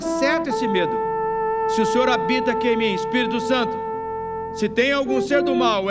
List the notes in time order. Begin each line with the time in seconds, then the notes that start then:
0.01 E4
0.48 A4
5.05 G4
5.30 F4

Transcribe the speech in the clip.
certo esse medo. Se o Senhor habita aqui em mim, Espírito Santo, se tem algum ser do mal,